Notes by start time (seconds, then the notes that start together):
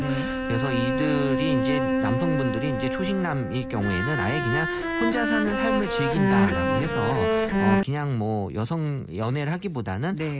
0.00 C4
3.82 F4
4.82 E4
5.13 D4
5.50 C4
5.83 A#3
6.15 G3
6.50 C4
6.84 A#3
7.15 A3
7.51 G3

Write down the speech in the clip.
네. 그래서 이들이 이제 남성분들이 이제 초식남일 경우에는 아예 그냥 혼자 사는 삶을 즐긴다라고 음. 해서 어 그냥 뭐 여성 연애를 하기보다는 네.